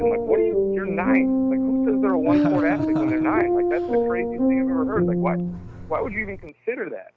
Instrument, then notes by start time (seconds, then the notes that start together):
tuba
0.00 A#3
0.26 A3
0.52 G3
1.04 C4
2.24 D4
2.78 D#4
3.36 F4
3.88 A#3
4.38 C4
4.96 F3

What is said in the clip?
I'm like, what are you? You're nine. Like, who says they're a one sport athlete when they're nine? Like, that's the craziest thing I've ever heard. Like, what? why would you even consider that?